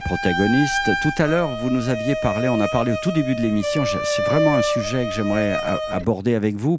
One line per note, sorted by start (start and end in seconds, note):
0.00 1.20 G5
1.24 3.62 D#5
3.62 4.80 D5
4.80 6.00 D#5